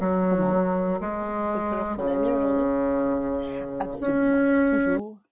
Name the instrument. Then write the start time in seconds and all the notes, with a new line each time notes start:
bassoon
0.00 F#3
1.00 G#3
1.96 C#3
4.00 C#4